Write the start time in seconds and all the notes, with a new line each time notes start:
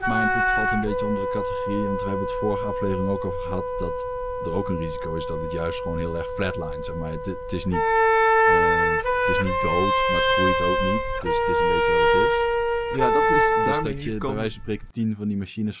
0.00 F#4
0.86 B4
7.71 A4
9.04 B4
9.44 C5
11.24 A#4
12.98 A4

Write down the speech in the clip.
Maar dit valt een beetje onder de categorie, want we hebben het vorige aflevering ook over gehad, dat er ook een risico is dat het juist gewoon heel erg flatline, zeg maar. Het, het is niet... eh, het is niet dood, maar het groeit ook niet. Dus het is een beetje wat het is. Ja, dat is Dus daarmee dat je bij wijze van spreken tien van die machines